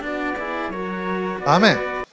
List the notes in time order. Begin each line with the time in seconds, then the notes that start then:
0.00 B3 D4 F#4 D5
0.37 E4 G#4
0.68 F#3 F#4 A#4 C#5
1.38 B3 B4 D5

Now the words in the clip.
アメン。